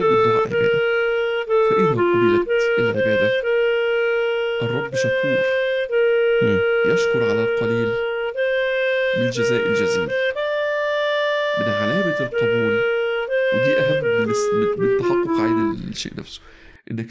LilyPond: \new Staff \with { instrumentName = "clarinet" } { \time 4/4 \tempo 4 = 122 a'4 ais'2 a'4 | f'4 ais'4 c''4 ais'4~ | ais'2 c''2 | ais'1~ |
ais'4 c''2 ais'4~ | ais'8 c''8 d''2.~ | d''4 ais'2 c''4~ | c''8 ais'8 gis'4 g'8 f'8 e'4 | }